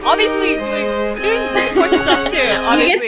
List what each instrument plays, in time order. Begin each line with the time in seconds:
0.00 cello D#4, viola G4, violin A#4 D#5
0.57 cello G#3, viola G#4, violin C5
1.15 cello C4, violin D#5 G#5
1.73 cello C#4, violin C#5 F#5
2.30 cello C4, violin D#5 G#5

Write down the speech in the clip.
obviously doing doing important stuff too We obviously